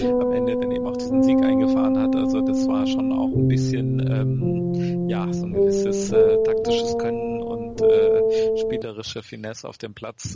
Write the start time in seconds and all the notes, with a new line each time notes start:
0.00 B3
1.09 C4
3.34 C3
4.40 F3
5.53 G3
6.11 A3
6.64 A#3
7.78 A3